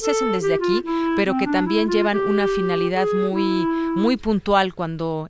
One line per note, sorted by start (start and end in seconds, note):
0.00 0.40 A4
0.40 0.59 G4
0.59 0.80 F4
0.83 1.24 E4
1.24 1.44 C4
1.44 1.65 D4
1.65 1.86 E4
1.86 2.07 F4
2.10 2.92 G4
2.92 3.31 G#4
3.31 4.15 E4